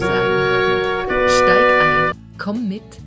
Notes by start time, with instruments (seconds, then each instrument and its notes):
0.00 tuba F#3, horn F#4, clarinet A#4, oboe C#5
1.07 tuba B3, clarinet B4, oboe D5